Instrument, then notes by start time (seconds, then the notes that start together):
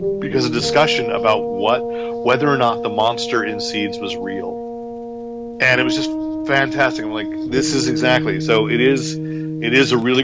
tuba
0.00 G3
0.29 D#3
0.60 A#3
5.71 D#4
7.52 D#3